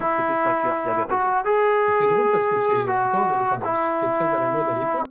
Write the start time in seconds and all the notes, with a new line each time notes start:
0.00 E4
1.09 F#4
1.44 G#4
2.87 F#4
3.64 E4